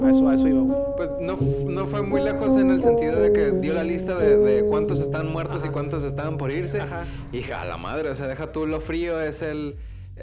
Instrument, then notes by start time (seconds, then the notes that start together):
tuba
0.00 C4
0.67 C#4
1.39 C#3
2.11 C#4
2.44 C4
2.82 A#3
3.14 G#3
3.48 F#3
4.19 G#3
4.88 C#3